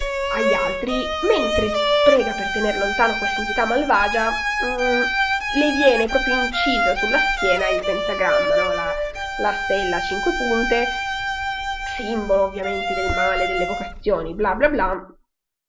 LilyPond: \new Staff \with { instrumentName = "violin" } { \time 4/4 \tempo 4 = 138 cis''2 dis''2 | d''4 g''2.~ | g''4 gis''2 g''4~ | g''8 gis''4. g''4 f''4 |
g''4 f''8 dis''8 d''2~ | d''4 g''2.~ | g''1~ | g''4 f''2. | }